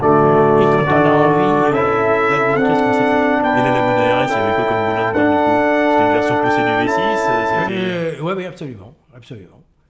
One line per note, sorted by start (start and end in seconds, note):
0.00 0.86 D3
0.00 0.86 A3
0.00 0.87 F#4
0.00 1.72 D5
0.86 1.71 D4
0.86 1.72 F#4
0.86 3.43 A4
1.71 2.55 C#4
1.71 2.60 E4
1.71 2.56 E5
2.55 3.41 C4
2.55 4.29 D4
2.55 3.41 F#5
3.42 4.27 B3
3.42 4.27 B4
3.42 5.14 G5
4.27 5.13 C#4
4.27 5.15 E4
4.27 7.69 A4
5.14 6.85 D4
5.14 6.42 F#5
6.42 6.85 G5
6.85 7.69 C#4
6.85 7.69 E4
6.85 7.69 A5